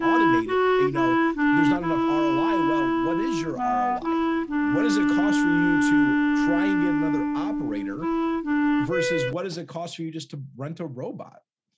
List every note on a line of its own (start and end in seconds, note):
0.00 0.43 E4
0.45 0.89 F#4
0.92 1.34 E4
1.34 1.78 D4
1.79 3.55 E4
3.55 3.99 B3
4.01 4.46 E4
4.47 7.98 D4
7.98 8.42 E4
8.42 8.87 D4
8.88 9.33 B4